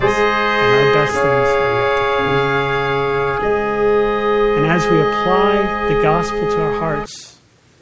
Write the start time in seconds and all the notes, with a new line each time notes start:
0.00 G#3 G#4 C5 D#5
1.13 C#4 C#5 F5
2.25 C#3
3.40 G#3 C5 D#5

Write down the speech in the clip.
us, and our best things are yet to come. And as we apply the gospel to our hearts,